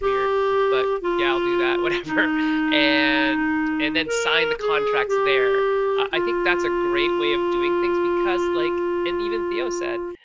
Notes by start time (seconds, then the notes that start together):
0.00 G4
1.01 F4
2.06 D#4
4.06 A#4
4.59 G#4
5.07 G4
6.11 F4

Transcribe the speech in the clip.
weird, but yeah, I'll do that, whatever. And and then sign the contracts there. Uh, I think that's a great way of doing things because, like, and even Theo said